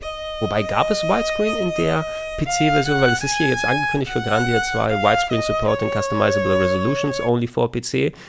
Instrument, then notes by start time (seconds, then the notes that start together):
violin
0.01 D#5
2.45 F5
2.85 F#5
3.20 G#5
4.05 F#5
4.89 F5
5.29 D#5
5.67 C#5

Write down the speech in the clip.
Wobei gab es Widescreen in der PC-Version, weil es ist hier jetzt angekündigt für Grandia 2 Widescreen Support and Customizable Resolutions only for PC,